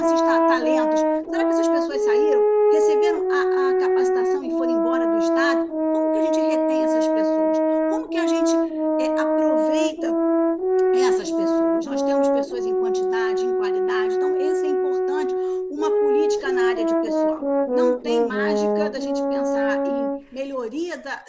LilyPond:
\new Staff \with { instrumentName = "horn" } { \time 4/4 \tempo 4 = 95 e'4 dis'4 e'4 gis'4~ | gis'4 fis'2 e'4~ | e'4 dis'2.~ | dis'8. e'4 dis'2 e'16~ |
e'8. fis'4 e'4 cis'4 fis'16~ | fis'1~ | fis'4 gis'4 fis'8 e'8 dis'8 cis'8 | b8 ais8 gis4 cis'2 | }